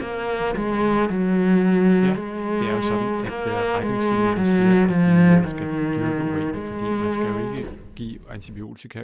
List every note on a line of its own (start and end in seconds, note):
0.00 0.55 A#3
0.55 1.09 G#3
1.09 2.15 F#3
2.15 3.24 G#3
3.28 3.82 A#3
3.82 4.36 G#3
4.36 4.89 F#3
4.89 5.43 F3
5.44 6.54 D#3
6.54 7.63 G#3